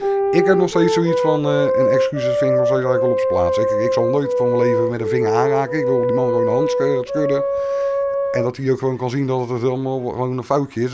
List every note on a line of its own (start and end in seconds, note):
0.00 0.71 G4
0.72 1.04 A4
1.04 1.40 B4
1.42 2.13 C5
2.13 2.83 D5
2.83 4.21 C5
4.21 4.92 B4
4.96 5.65 A4
5.65 7.06 B4
7.06 8.47 C#5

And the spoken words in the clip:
ik heb nog steeds zoiets van, eh, een excuses vind ik nog steeds eigenlijk wel op zijn plaats. Ik, ik zal nooit van mijn leven met een vinger aanraken. Ik wil die man gewoon de hand sch- schudden. En dat hij ook gewoon kan zien dat het helemaal gewoon een foutje is.